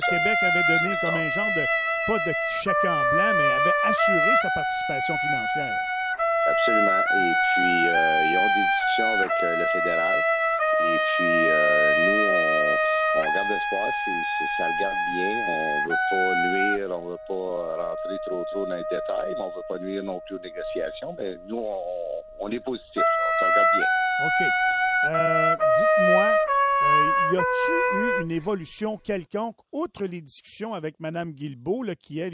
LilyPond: \new Staff \with { instrumentName = "trumpet" } { \time 4/4 \tempo 4 = 68 f''4 e''2 d''4~ | d''8 e''8 fis''2 e''4 | fis''4 g''4 fis''8 e''4. | dis''2. gis''4~ |
gis''2 fis''4 dis''4~ | dis''1~ | dis''2 e''4 fis''4~ | fis''8 e''8 dis''4 cis''4 b'4 | }